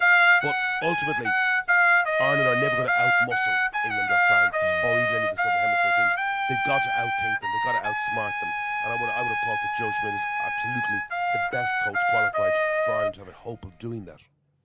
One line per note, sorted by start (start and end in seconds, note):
0.00 0.40 F5
0.40 0.81 F#5
0.81 1.22 G#5
1.23 1.65 F#5
1.67 2.05 F5
2.05 2.86 D#5
2.86 3.27 F5
3.30 3.71 F#5
3.72 3.90 G#5
3.90 4.09 F#5
4.09 4.50 F5
4.52 5.34 D#5
5.37 6.16 F5
6.16 7.40 G5
7.41 7.82 A#5
7.83 11.10 G#5
11.10 11.51 F5
11.51 11.92 F#5
11.93 12.33 F5
12.33 13.15 D#5